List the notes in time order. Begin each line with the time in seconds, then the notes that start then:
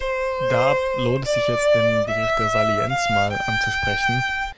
0.00 C5
1.25 D5
2.07 E5
2.89 F5
3.30 G5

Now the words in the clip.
Da lohnt es sich jetzt, den Begriff der Salienz mal anzusprechen.